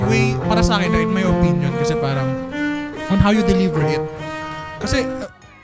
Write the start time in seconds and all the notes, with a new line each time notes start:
0.00 C3
0.42 F3
0.84 A3
1.27 F3
1.69 A#3
2.10 C4
2.51 D4
2.96 D#4
3.33 A#3
3.79 D#3
4.18 D#4
4.83 C4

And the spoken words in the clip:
way, para sa akin, na in my opinion, kasi parang, on how you deliver it. Kasi, uh,